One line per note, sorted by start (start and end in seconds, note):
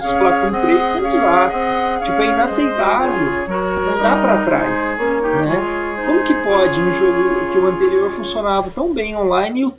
0.00 0.50 C#4
0.00 2.74 G#4
0.00 0.52 C#5
0.00 0.50 F5
0.50 0.98 C4
0.50 1.01 D#5
0.50 1.00 F#5
0.98 1.48 C#4
0.98 1.48 C#5
0.98 1.50 F5
1.48 2.01 C4
1.48 1.98 D#5
1.48 1.99 F#5
1.99 2.50 C#4
1.99 2.46 C#5
1.99 2.47 F5
2.46 2.99 G#3
2.46 2.95 C5
2.46 2.96 D#5
2.75 2.96 F#4
2.96 3.46 C#3
2.96 3.46 F4
2.96 3.49 G#4
2.96 3.96 C#5
3.46 3.96 F#3
3.46 3.98 F#4
3.46 4.48 A#4
3.96 4.47 G3
3.96 4.97 D#4
3.96 4.46 D#5
4.47 4.97 G#3
4.47 5.22 G#4
4.47 4.96 C5
4.97 5.45 A#3
4.97 5.20 C#4
4.97 5.96 C#5
5.20 5.45 D#4
5.20 5.47 G4
5.45 6.44 G#3
5.45 5.96 F4
5.45 8.44 G#4
5.96 6.45 D#4
5.96 6.46 C5
6.47 8.45 C#3
6.47 8.46 F4
6.47 8.45 C#5